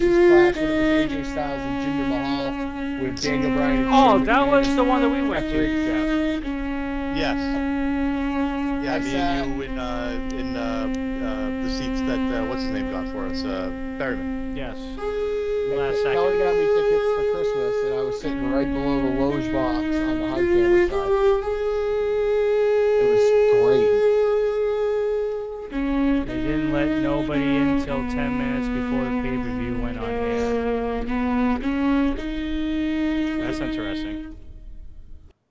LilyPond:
\new Staff \with { instrumentName = "viola" } { \time 4/4 \tempo 4 = 56 f'8 dis'8 cis'2 c'4 | cis'4 dis'4 cis'2~ | cis'4 c'2.~ | c'2 gis'2~ |
gis'4 cis'4 dis'4 f'8 g'8 | gis'1 | cis'8 dis'4 cis'8 b2 | ais4 b8 cis'8 dis'2 | }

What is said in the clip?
was- was Clash when it was AJ Styles and Jinder Mahal with Daniel Bryan and Oh, Shane that was the one that we went to, referees. Jeff. Yes. Yeah, I me sat- and you in uh, in uh, uh, the seats that uh, what's his name got for us, uh, Berryman. Yes. Yeah, Last Ke- Kelly got me tickets for Christmas, and I was sitting right below the loge box on the hard camera side. It was great. They didn't let nobody in till 10 minutes before the pay per view went on air. It's weird. That's interesting.